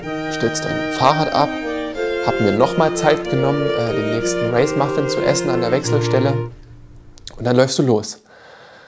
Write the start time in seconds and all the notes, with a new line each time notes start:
0.00 D#3 A#4 D#5 G5
0.66 D#4
0.99 D4
1.30 C4 D#4
1.61 A#3 D5
1.94 A3 F4 C5 F5
2.26 G3
2.57 F3 A#4 D#5
2.92 A4
3.23 A#3 A#4 D5
3.57 A3
3.87 G3 D#4 D#5
4.20 F3 F4 D5
4.51 D#3 G4 C5
5.17 F3 F4
5.50 A4
5.66 D#4
5.81 A#2 D4 F4 A#4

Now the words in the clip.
stellst dein Fahrrad ab, habe mir nochmal Zeit genommen, äh, den nächsten Race Muffin zu essen an der Wechselstelle und dann läufst du los.